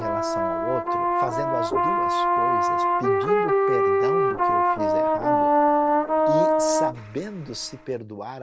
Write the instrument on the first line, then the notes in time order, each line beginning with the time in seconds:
trombone
0.00 E4
0.85 F4
1.28 E4
1.74 F4
3.03 G4
3.26 G#4
3.48 G4
4.37 F4
4.77 D#4
5.22 D4
6.07 D#4